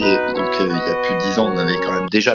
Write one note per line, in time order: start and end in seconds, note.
0.00 1.40 B3
0.00 0.34 D#4
0.00 0.67 F#4
0.00 0.34 B4
0.34 0.68 E4
0.34 0.69 C#5
0.67 1.73 F#4
0.67 1.37 B4
0.67 1.42 D#5
1.39 2.08 F#3
1.39 2.08 A#4
1.39 2.08 C#5
1.76 2.08 C#4